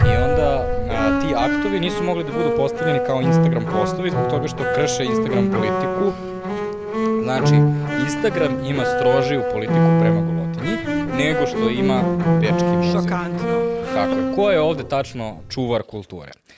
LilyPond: \new Staff \with { instrumentName = "double bass" } { \time 4/4 \tempo 4 = 130 b2 cis'4 d'4 | gis4 ais4 b4 e4 | fis4 b,4 b4 a8 g8 | fis2 gis4 a4 |
d4 d'4 c'4 b4~ | b4 e2 e'8 d'8 | c'8 b8 a8 g8 f8 e8 f4~ | f4 ais4 c'2 | }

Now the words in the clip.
I onda a, ti aktovi nisu mogli da budu postavljeni kao Instagram postovi zbog toga što krše Instagram politiku. Znači, Instagram ima strožiju politiku prema golotinji nego što ima Bečki muzej. Šokantno. Kako je. Ko je ovde tačno čuvar kulture?